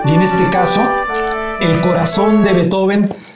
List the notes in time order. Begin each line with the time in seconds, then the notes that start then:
0.00 D4 F#4 D5 A5
0.27 C#4
0.52 B3 G4 G5
1.07 A3 A4 F#5
1.33 E5
1.57 G3 B4
2.11 A3 A4 C#5
2.40 G4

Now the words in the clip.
Y en este caso, el corazón de Beethoven